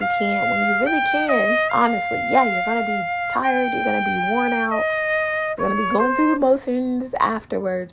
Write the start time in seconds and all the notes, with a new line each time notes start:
0.00 F5
0.86 G5
1.28 D#5
1.69 F5
3.42 G5
4.70 D#5
5.58 C#5
5.98 C5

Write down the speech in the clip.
you can't when you really can, honestly. Yeah, you're going to be tired, you're going to be worn out, you're going to be going through the motions afterwards,